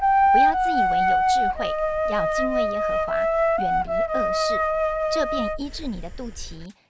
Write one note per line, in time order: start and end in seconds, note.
0.00 0.51 G5
0.51 1.54 F#5
1.55 3.07 D#5
3.07 3.57 E5
3.57 3.83 F#5
3.86 4.07 E5
4.07 5.61 D#5